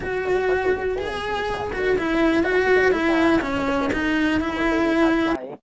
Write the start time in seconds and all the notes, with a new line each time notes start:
0.00 F#4
0.98 G#4
1.73 F#4
1.98 E4
2.43 F#4
2.91 E4
3.41 C#4
3.93 D#4
4.40 E4